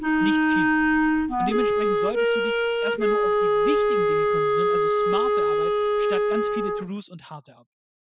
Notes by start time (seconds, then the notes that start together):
0.00 D#4
1.28 B3
1.49 G#4
2.12 A#4
2.98 G#4